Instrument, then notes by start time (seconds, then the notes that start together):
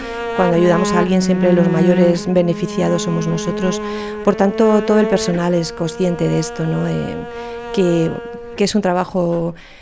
cello
0.00 A#3
0.54 G#3
1.07 F#3
2.15 G#3
4.27 A3
5.36 A#3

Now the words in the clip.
cuando ayudamos a alguien siempre los mayores beneficiados somos nosotros. Por tanto, todo el personal es consciente de esto, ¿no? Eh, que, que es un trabajo